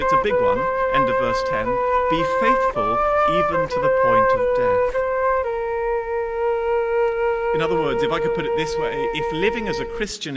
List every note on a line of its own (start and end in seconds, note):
0.00 0.25 C5
0.28 0.55 B4
0.55 1.64 C5
1.64 2.17 B4
2.17 2.72 C5
2.74 3.52 D5
3.52 3.66 C5
3.69 3.82 B4
3.82 4.36 C5
4.36 4.91 B4
4.93 5.43 C5
5.43 10.07 A#4